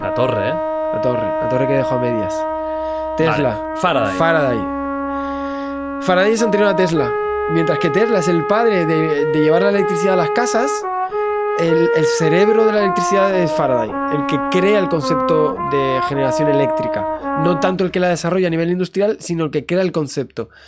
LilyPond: \new Staff \with { instrumentName = "trombone" } { \time 4/4 \tempo 4 = 108 dis'1~ | dis'2. cis'4~ | cis'2.~ cis'8 dis'8~ | dis'8 gis'2.~ gis'8~ |
gis'8 ais'4 gis'2 fis'8 | gis'4 ais'4 gis'4 f'4 | dis'4 cis'2 c'4 | f'4 dis'2 cis'4 | }